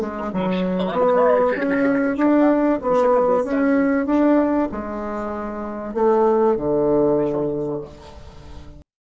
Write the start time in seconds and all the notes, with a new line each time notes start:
0.00 G#3
0.32 F#3
0.91 B3
1.55 C#4
2.16 D4
2.81 B3
3.43 C#4
4.06 D4
4.71 G#3
5.94 A3
6.56 D3